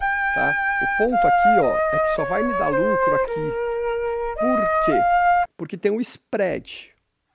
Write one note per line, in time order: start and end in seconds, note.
0.00 1.08 G5
1.11 1.62 F5
1.62 2.16 D#5
2.17 2.71 C#5
2.71 3.26 C5
3.27 4.36 A#4
4.36 4.90 D#5
4.90 5.45 F5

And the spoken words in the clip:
tá? O ponto aqui, ó, é que só vai me dar lucro aqui. Por quê? Porque tem um spread,